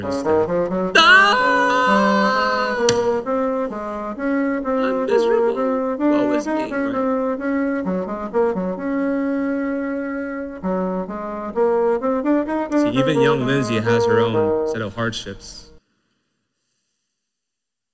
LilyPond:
\new Staff \with { instrumentName = "bassoon" } { \time 4/4 \tempo 4 = 130 cis8 dis8 f8 fis8 gis4 cis4 | g4 gis4 ais4 c'4 | gis4 cis'4 c'4 ais4 | c'4 d'4 dis'8 cis'8 c'4 |
cis'4 fis8 gis8 ais8 fis8 cis'4~ | cis'2. fis4 | gis4 ais4 c'8 d'8 dis'8 d'8 | c'8 ais8 gis4 ais4 dis4 | }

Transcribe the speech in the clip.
instead. Ah! I'm miserable. Woe is me, right? See, even young Lindsay has her own set of hardships.